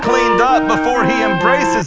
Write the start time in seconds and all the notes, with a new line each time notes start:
0.00 A#3 F4 D5 A#5
0.47 D#4 A#4 G5
0.92 C4 E4 C5
1.37 F3 F4 A5
1.57 E4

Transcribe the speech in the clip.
cleaned up before he embraces